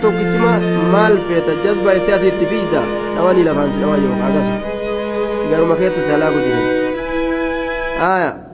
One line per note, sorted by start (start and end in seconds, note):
0.00 1.14 F3
0.00 3.48 F4
0.00 1.16 A4
0.00 0.58 F5
0.60 1.14 D#5
1.14 2.29 A#3
1.14 4.61 A#4
1.14 3.45 D5
2.33 3.48 G#3
3.48 4.60 G3
3.48 4.63 D#4
3.48 5.78 D#5
4.60 5.75 G#3
4.60 5.79 G#4
4.60 8.07 B4
5.78 6.93 D#4
5.78 6.94 F#4
5.78 6.93 F#5
6.93 8.07 E4
6.93 8.07 G#5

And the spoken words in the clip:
tokkichuma maal feeta? Jazbaa jettee asitti fiidda dhawanii lafaan si dhawaa yookaan agasu. Garuma keetu si halaaku jira jechuudha.